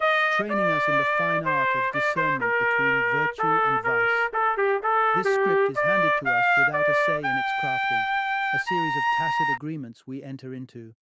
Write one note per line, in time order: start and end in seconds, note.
0.00 0.47 D#5
0.49 1.44 D5
1.44 1.92 C5
1.93 2.16 D5
2.16 2.40 C5
2.40 3.36 A#4
3.38 3.83 A4
3.83 4.31 A#4
4.33 4.57 A4
4.57 4.81 G4
4.82 5.24 A4
5.24 5.72 G4
5.75 6.23 D5
6.24 6.72 F5
6.72 7.20 D5
7.22 8.65 G5
8.65 9.58 A#5